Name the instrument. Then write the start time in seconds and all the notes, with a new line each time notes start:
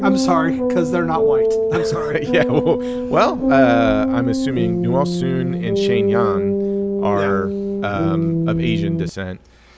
tuba
0.00 C4
0.56 B3
1.13 A3
2.25 B3
3.40 C4
4.55 F3
5.66 G3
7.95 E3